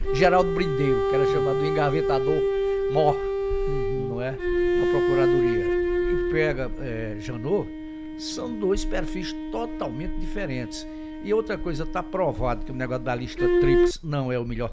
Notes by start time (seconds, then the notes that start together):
0.04 G4
4.37 F4
6.55 D#4
13.37 F4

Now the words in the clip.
Geraldo Brindeiro, que era uhum. chamado engavetador mor, uhum. não é? Da Procuradoria. E pega é, Janot, são dois perfis totalmente diferentes. E outra coisa, está provado que o negócio da lista tríplice não é o melhor